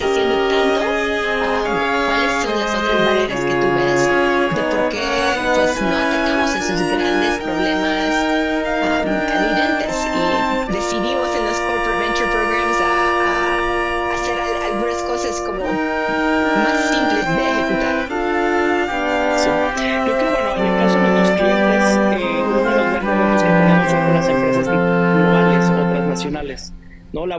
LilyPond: <<
  \new Staff \with { instrumentName = "violin" } { \time 4/4 \tempo 4 = 73 dis''2 f''4 dis''4 | cis''2 fis''4 gis''4~ | gis''16 ais''16 gis''8 g''4. f''8 g''4 | a''4 ais''2.~ |
ais''2. g''4~ | g''2 f''2 | e''4 d''2 c''4 | b'4 c''4 a'2 | }
  \new Staff \with { instrumentName = "oboe" } { \time 4/4 ais'4 gis'4 cis''4 c''4 | gis'2 cis''8 b'4. | ais'1 | c''4 d''2.~ |
d''2. ais'4~ | ais'4 c''8 b'8 a'4 g'4~ | g'4 a'4 g'4 dis'8 f'8 | g'2 f'2 | }
  \new Staff \with { instrumentName = "horn" } { \time 4/4 g'4 gis'2~ gis'8 fis'8 | f'4. dis'8 cis'8 dis'8 e'4 | f'4 dis'2.~ | dis'4 f'2.~ |
f'2. dis'4~ | dis'4 e'4 f'4 d'4 | c'2 b4 c'4 | d'4 c'2. | }
  \new Staff \with { instrumentName = "cello" } { \time 4/4 cis'4. c'8 cis'4 gis4 | cis4 cis'8 b8 ais8 b8 cis'4 | d'4 dis'2 d'4 | c'4 ais2.~ |
ais2. dis'4 | d'4 c'4 d'4 b4 | c'4 fis4 g4 gis4 | g8 f8 e8 c8 f2 | }
>>